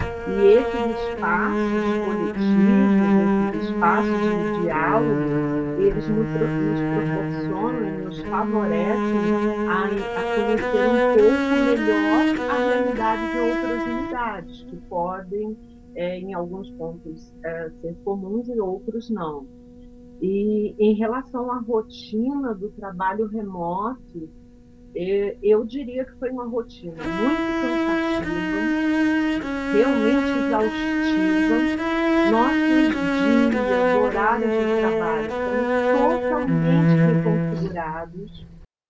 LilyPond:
\new Staff \with { instrumentName = "cello" } { \time 4/4 \tempo 4 = 51 ais4 gis4 g4 gis4 | d4 dis2 gis4~ | gis8 ais8 b8 cis'8 dis'8 b8 e'4 | b1~ |
b1~ | b2. e'4 | dis'4 cis'4 dis'4 e'8 dis'8 | cis'8 b8 a4 b4 e4 | }